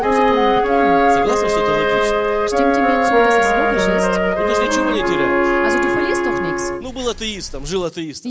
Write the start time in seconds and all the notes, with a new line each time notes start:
0.00 C4 G#4 D#5 G#5
0.34 F#5
0.62 C#4 C#5 F5
1.24 G#3 C5 D#5
2.50 C#4 C#5 F5
2.81 C4
3.10 A#3 A#4
3.42 G#3
3.73 F#3 D#5
4.01 C5
4.22 A#4
4.35 G#3 G#4 C5
4.65 D#4 C#5
4.96 C#3 F4 G#4